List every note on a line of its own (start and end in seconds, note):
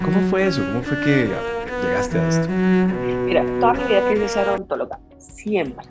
0.00 0.40 F#3
0.41 0.83 C#4
0.84 1.26 D4
1.26 1.67 A#3
1.69 2.10 B3
2.11 2.48 E3
2.48 2.90 F#3
2.91 3.75 B2
3.76 4.16 B3
4.16 4.58 A#3